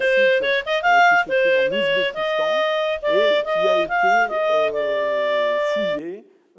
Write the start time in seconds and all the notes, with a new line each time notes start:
0.00 C5
0.42 C#5
0.65 D#5
0.82 F5
1.28 C5
1.70 C#5
2.14 D#5
3.02 D5
3.44 D#5
3.88 F5
4.28 D#5
4.73 D5